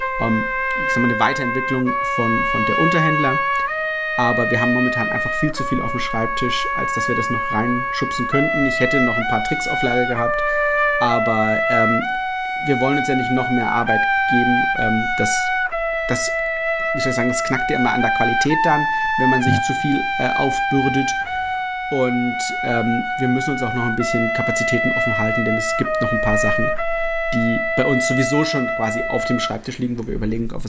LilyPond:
\new Staff \with { instrumentName = "trumpet" } { \time 4/4 \tempo 4 = 65 c''2 cis''2 | dis''2 cis''2~ | cis''4 e''4 fis''4 d''4 | e''4 fis''2 g''4 |
fis''4 e''2 fis''8 g''8 | a''4 g''2 fis''4~ | fis''2 e''2 | dis''4 e''2. | }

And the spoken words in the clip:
ähm, ich sag mal, eine Weiterentwicklung von, von der Unterhändler. Aber wir haben momentan einfach viel zu viel auf dem Schreibtisch, als dass wir das noch reinschubsen könnten. Ich hätte noch ein paar Tricks auf Lager gehabt, aber ähm, wir wollen uns ja nicht noch mehr Arbeit geben. Ähm, das, das, wie soll ich sagen, das knackt ja immer an der Qualität dann, wenn man sich ja. zu viel äh, aufbürdet. Und ähm, wir müssen uns auch noch ein bisschen Kapazitäten offen halten, denn es gibt noch ein paar Sachen, die bei uns sowieso schon quasi auf dem Schreibtisch liegen, wo wir überlegen, ob wir